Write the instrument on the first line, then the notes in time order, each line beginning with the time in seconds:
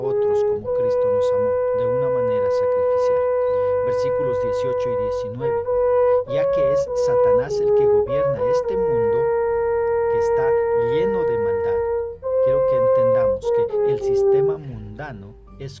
horn
0.00 G#4
0.64 B4
5.40 A#4
5.65 B4
6.26 C#5
6.86 B4
7.46 G#4
8.06 C#5
8.37 B4
8.64 A#4
12.22 C5
13.42 A#4
13.69 G#4
13.99 G4